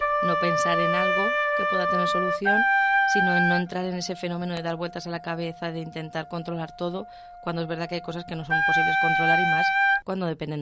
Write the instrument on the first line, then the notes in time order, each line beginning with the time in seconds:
trumpet
0.00 D5
2.44 G5
3.64 F5
8.49 G5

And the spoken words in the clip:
no pensar en algo que pueda tener solución, sino en no entrar en ese fenómeno de dar vueltas a la cabeza, de intentar controlar todo, cuando es verdad que hay cosas que no son posibles controlar y más cuando dependen